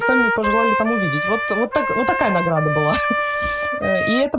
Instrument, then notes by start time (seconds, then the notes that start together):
trumpet
0.00 A#4
0.43 C5
0.85 D5
1.71 C5
2.54 D5
3.81 D#5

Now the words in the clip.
сами пожелали там увидеть. Вот, вот, так, вот такая награда была. Э, и это